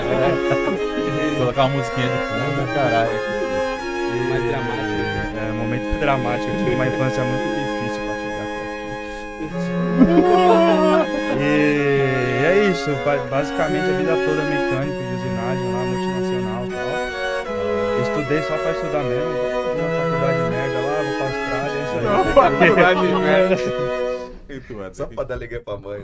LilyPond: <<
  \new Staff \with { instrumentName = "violin" } { \time 4/4 \tempo 4 = 79 cis''4 dis''4 f''4. g''8 | gis''2 g''4 gis''4~ | gis''1~ | gis''4. ais''4 gis''8 fis''16 gis''16 f''8~ |
f''4. fis''4 gis''4 ais''8~ | ais''2 fis''4 e''4~ | e''4 dis''4 e''4 gis''4~ | gis''4 fis''8 e''8 dis''8 e''8 dis''4 | }
  \new Staff \with { instrumentName = "violin" } { \time 4/4 gis'2 cis''2 | c''4 ais'2 c''4~ | c''1~ | c''8 cis''2 c''4 cis''8~ |
cis''1~ | cis''2 dis''8 cis''8 b'4 | cis''4 b'2. | e''8 dis''8 cis''8 b'8 ais'4 b'4 | }
  \new Staff \with { instrumentName = "viola" } { \time 4/4 f'4 dis'4 ais'4 gis'4~ | gis'4 f'4 dis'2~ | dis'1~ | dis'8 gis'4. fis'8 dis'8 gis'4~ |
gis'4. cis'8 fis'4 f'8 fis'8~ | fis'2. gis'4 | fis'2 gis'2~ | gis'4 cis'4 fis'2 | }
  \new Staff \with { instrumentName = "cello" } { \time 4/4 cis'4 c'4 ais8 c'8 cis'8 dis'8 | f'8 c'8 cis'8 ais8 dis'8 dis8 gis4~ | gis1~ | gis8 f4 fis4 gis4 cis'8~ |
cis'4 b8 ais8 fis8 cis'4 fis8~ | fis2 b8 ais8 gis4 | ais4 b4 e4 e'8 dis'8 | cis'8 b8 ais8 gis8 fis4 b4 | }
>>